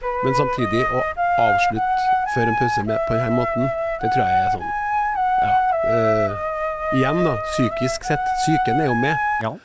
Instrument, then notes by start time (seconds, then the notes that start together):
flute
0.01 B4
0.57 D#5
1.16 F5
1.74 F#5
2.25 G#5
2.86 E5
3.98 F#5
4.59 G#5
5.15 F#5
5.72 E5
6.27 D#5
7.70 E5
8.02 F#5
8.87 G#5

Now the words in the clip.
Men samtidig å avslutte før en pause med, på denne måten, det tror jeg er sånn Ja. eh, igjen, da, psykisk sett. Psyken er jo med. Ja.